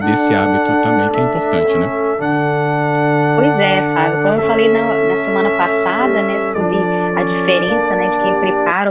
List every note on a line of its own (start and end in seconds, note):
0.00 1.09 D4
0.00 1.64 D4
0.00 8.20 A4
0.00 1.10 F#5
1.12 2.19 A3
1.12 2.21 E5
1.65 2.17 C#4
2.17 4.37 D3
2.17 4.35 D4
2.17 4.37 F#5
4.37 6.00 A3
4.37 6.57 C#4
4.37 6.54 E5
6.00 6.54 G3
6.54 7.64 F3
6.54 7.11 D4
6.54 8.72 D5
7.11 7.66 C#4
7.66 8.72 A#3
7.66 8.72 D4
8.20 8.72 G4